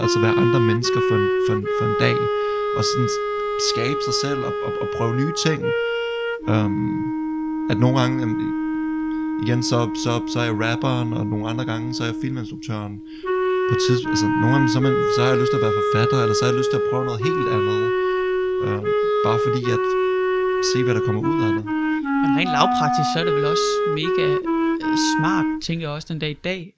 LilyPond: \new Staff \with { instrumentName = "clarinet" } { \time 4/4 \tempo 4 = 75 f'4 fis'4 gis'2~ | gis'2. ais'4 | dis'1~ | dis'1~ |
dis'8 fis'4 dis'4 gis'4.~ | gis'4. fis'2 gis'8~ | gis'8 fis'2 e'8 dis'8 cis'8 | b4 gis'4 fis'8 e'8 dis'4 | }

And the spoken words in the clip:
altså være andre mennesker for en, for en, for en dag, og sådan skabe sig selv og, og, og prøve nye ting. Um, at nogle gange, igen, så, så, så er jeg rapperen, og nogle andre gange, så er jeg filminstruktøren. På tids, altså, nogle gange, så, man, så har jeg lyst til at være forfatter, eller så har jeg lyst til at prøve noget helt andet. Øh, bare fordi at se, hvad der kommer ud af det. Men rent lavpraktisk, så er det vel også mega øh, smart, tænker jeg også den dag i dag.